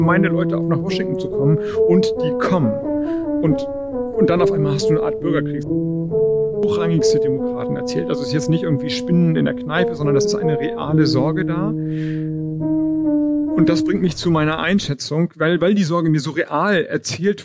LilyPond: \new Staff \with { instrumentName = "tuba" } { \time 4/4 \tempo 4 = 138 e2 fis4 gis4 | a4 b4 cis'8 d'8 e'8 d'8 | cis'4 b8 a8 g4 a4 | d4 e4 a4 gis4 |
a4 b2.~ | b2~ b8 ais8 gis4 | ais4 dis2.~ | dis4 dis'4 d'4 dis'4 | }